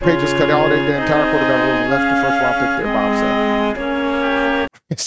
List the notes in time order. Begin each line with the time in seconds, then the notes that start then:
0.01 C#3 F4 G#4 C#5
0.94 C4 D#4 D#5
1.85 C#4 F5
2.81 G#3 C4 D#5
3.76 A#3 C#4 C#5
4.21 G4